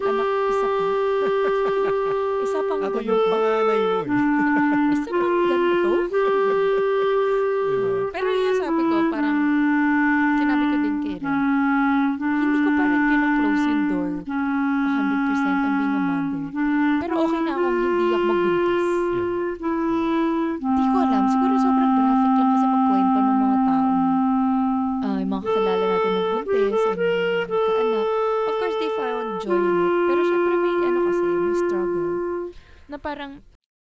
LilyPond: \new Staff \with { instrumentName = "clarinet" } { \time 4/4 \tempo 4 = 59 g'2. a'4 | d'4 f'4 g'2 | fis'8 e'8 d'2 cis'4 | d'2 cis'2~ |
cis'16 d'8 e'8 f'2 e'8.~ | e'16 c'2.~ c'8.~ | c'4 a'4 g'16 a'16 ais'8 a'4~ | a'4 f'2. | }